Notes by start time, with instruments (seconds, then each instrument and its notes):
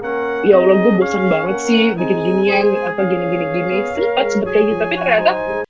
0.00 tuba A#3, trombone C#4, horn A#4, trumpet F#5
0.49 tuba C4, trombone D#4, horn G#4, trumpet D#5
0.99 trombone C#4, tuba C#4, trumpet F5
1.47 tuba A#3, horn A#4, trumpet F#5
1.96 tuba C4, trombone D#4, horn G#4, trumpet G#5
2.45 tuba G#3, trombone G#4, horn C5
2.97 tuba C#4, horn C#5, trumpet F5
3.70 tuba B3
3.95 tuba A#3, trombone A#4
4.18 tuba G#3
4.44 tuba F#3, trombone G#4, trumpet G#5
4.70 tuba F3
4.96 trombone F#4
5.16 tuba F#3, trombone D#4, horn C5
5.47 tuba G#3